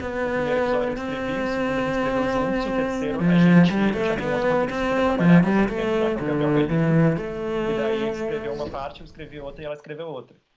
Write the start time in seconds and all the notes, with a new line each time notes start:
0.00 B3
0.96 C4
3.19 F3
3.70 G3
3.93 A3
4.19 B3
4.69 C4
5.19 F3
5.43 G3
5.68 A3
6.19 D3
6.69 E3
7.17 A3